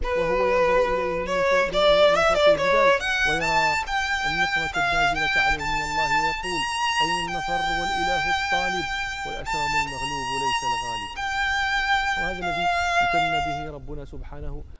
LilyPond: \new Staff \with { instrumentName = "violin" } { \time 4/4 \tempo 4 = 140 b'2. cis''4 | d''4 e''8 d''8 cis''4 fis''4 | a''4 g''2 f''4 | g''4 a''2 ais''4~ |
ais''4 g''2.~ | g''2 a''4 ais''4~ | ais''2 g''2~ | g''4 f''2. | }